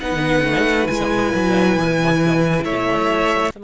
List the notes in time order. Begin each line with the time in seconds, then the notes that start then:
0.00 B3 D#4 B4 F#5
0.44 A3
0.87 G#3 E4 G#5
1.34 F#3
1.76 E3
2.64 A3 C#5 E5